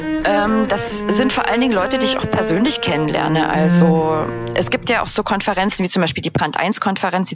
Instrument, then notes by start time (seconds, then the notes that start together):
cello
0.00 D#4
0.24 D4
0.47 C4
0.68 A#3
0.90 G#3
1.31 A#3
1.80 C4
2.19 A3
2.67 A#3
3.08 D#3
3.54 F3
3.98 A#2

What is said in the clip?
Ähm, das sind vor allen Dingen Leute, die ich auch persönlich kennenlerne. Also es gibt ja auch so Konferenzen wie zum Beispiel die Brand 1 Konferenz, die